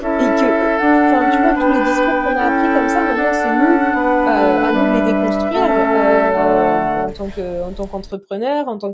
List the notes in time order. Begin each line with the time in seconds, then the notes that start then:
0.00 C#4 E4 A4 E5
0.78 D4 F#5
1.17 C#4
1.55 B3 B4 G5
2.36 C#4 E4 A4
3.15 D4 F#5
3.57 C#4
3.93 B3 B4
4.34 A3
4.72 G3 E5
5.52 A3 C#4 A4
6.31 D3 A3 F#5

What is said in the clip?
Et que, euh, enfin, tu vois, tous les discours qu'on a appris comme ça, maintenant, c'est nous, euh, à nous de les déconstruire euh, en tant que, en tant qu'entrepreneurs, en tant